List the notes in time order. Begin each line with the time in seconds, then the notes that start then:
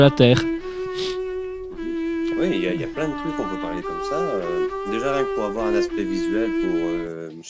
0.00 D4
0.31 E4
0.60 F#4
1.76 E4
2.94 D4
3.82 G4
4.43 F#4
4.68 G4
5.60 F4
5.90 E4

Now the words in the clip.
la Terre. Oui, il y, a- il y a plein de trucs qu'on peut parler comme ça. euh, déjà, rien que pour avoir un aspect visuel pour euh,